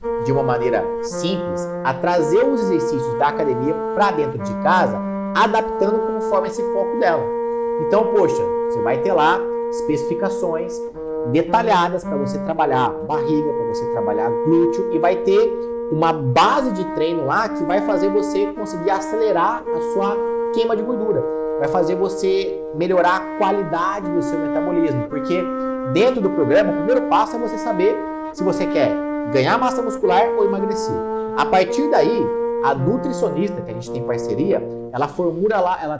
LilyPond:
\new Staff \with { instrumentName = "bassoon" } { \time 4/4 \tempo 4 = 55 ais4 f4 ais4 a4 | g4 a4 ais2~ | ais2 dis8 f8 g8 dis8 | ais2. dis'4 |
d'4 dis'4 ais4 dis4~ | dis4 dis'4 d'4 c'4 | d'4 dis'4 d'4 c'8 ais8 | a4 ais4 f4 ais,4 | }